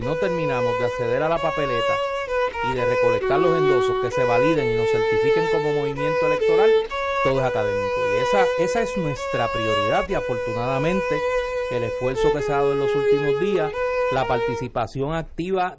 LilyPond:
\new Staff \with { instrumentName = "violin" } { \time 4/4 \tempo 4 = 131 b'2. cis''4~ | cis''4 b'8 ais'8 b'4 fis'4~ | fis'4 b'4 a'2~ | a'4 b'4 a'4 cis''4 |
b'1 | cis''2 b'2~ | b'2~ b'8 a'8 gis'4~ | gis'2 b'4 ais'4 | }